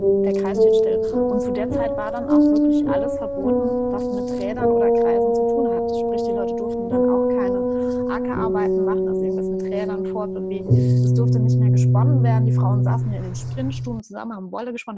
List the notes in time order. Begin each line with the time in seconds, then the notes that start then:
0.00 G3
0.54 A3
1.12 B3
1.70 C#4
2.27 D4
2.86 C#4
3.43 B3
4.60 A#3
6.90 B3
8.35 F#3
10.69 B2